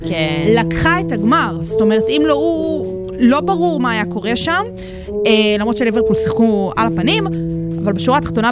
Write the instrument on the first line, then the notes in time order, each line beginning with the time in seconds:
tuba
0.00 E3
1.67 A3
2.55 F#3
3.37 F3
4.22 F#3
5.06 G#3
5.90 A3
6.77 E3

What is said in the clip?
כן. לקחה את הגמר. זאת אומרת, אם לא הוא, לא ברור מה היה קורה שם, אה, למרות שליברפול שיחקו על הפנים, אבל בשורה התחתונה